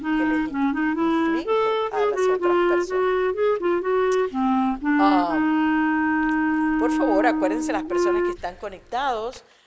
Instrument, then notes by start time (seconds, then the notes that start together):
clarinet
0.00 D#4
0.50 C#4
0.72 D#4
0.94 E4
1.44 A4
1.92 G#4
2.13 F#4
2.38 F4
2.86 F#4
3.34 G#4
3.60 F4
3.81 F#4
4.29 C4
4.81 D4
5.26 D#4
7.87 F4